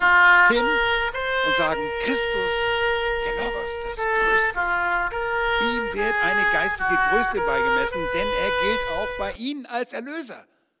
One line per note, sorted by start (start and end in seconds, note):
0.00 0.54 F4
0.55 1.11 A#4
1.13 1.70 C5
1.70 3.96 A#4
3.97 4.53 A4
4.54 5.10 F4
5.11 5.96 A#4
5.96 6.78 G#4
6.78 7.35 F#4
7.36 7.91 A#4
7.91 9.32 B4